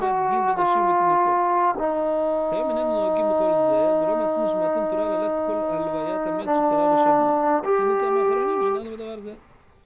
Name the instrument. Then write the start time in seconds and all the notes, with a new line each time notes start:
trombone
0.00 F#4
0.57 F4
1.78 D#4
6.45 D4
7.64 G4